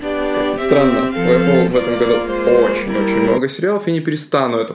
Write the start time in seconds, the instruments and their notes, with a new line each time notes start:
0.00 cello B3, viola D4, violin G4 D5
0.56 cello C4, viola C4, violin E5
1.11 cello F3, violin A4 F5
1.72 cello A#3, viola A#3, violin F4 D5
2.26 cello G#3, violin C5
2.81 cello G3, violin E4
2.88 violin A#4